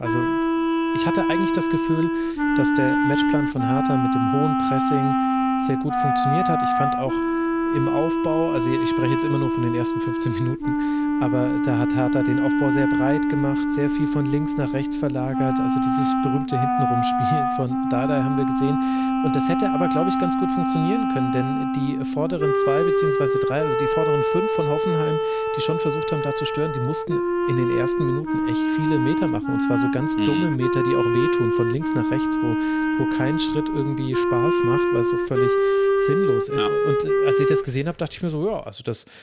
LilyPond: \new Staff \with { instrumentName = "clarinet" } { \time 4/4 \tempo 4 = 51 e'2 d'4 c'4~ | c'4 b4 e'2~ | e'4 d'2.~ | d'4 c'4 b4 c'4~ |
c'2. g'4 | a'2. f'4 | dis'4 cis'8 dis'8 f'4 dis'4~ | dis'4 f'4 g'4 gis'8 g'8 | }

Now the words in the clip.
Also ich hatte eigentlich das Gefühl, dass der Matchplan von Hertha mit dem hohen Pressing sehr gut funktioniert hat. Ich fand auch im Aufbau, also ich spreche jetzt immer nur von den ersten 15 Minuten, aber da hat Hertha den Aufbau sehr breit gemacht, sehr viel von links nach rechts verlagert, also dieses berühmte Hintenrum-Spiel von Dada haben wir gesehen und das hätte aber, glaube ich, ganz gut funktionieren können, denn die vorderen zwei beziehungsweise drei, also die vorderen fünf von Hoffenheim, die schon versucht haben, da zu stören, die mussten in den ersten Minuten echt viele Meter machen und zwar so ganz mhm. dumme Meter, die auch wehtun, von links nach rechts, wo, wo kein Schritt irgendwie Spaß macht, weil es so völlig sinnlos ist ja. und äh, als ich das gesehen habe, dachte ich mir so, ja, also das